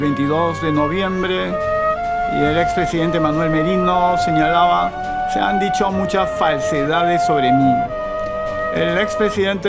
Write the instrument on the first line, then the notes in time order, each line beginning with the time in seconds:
flute
0.00 C#5
1.48 D#5
1.94 F5
2.95 D#5
3.92 F5
4.91 F#5
5.90 D#5
6.90 F5
7.87 D#5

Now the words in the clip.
22 de noviembre y el expresidente Manuel Merino señalaba, se han dicho muchas falsedades sobre mí. El expresidente